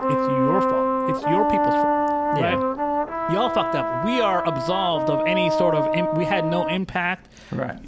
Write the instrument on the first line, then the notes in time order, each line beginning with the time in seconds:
trombone
0.00 C4
1.21 D4
2.47 C4
2.76 D4
3.07 E4
4.93 D#4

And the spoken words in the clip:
It's your fault. It's your people's fault, Yeah. right? Y'all fucked up. We are absolved of any sort of. Im- we had no impact right.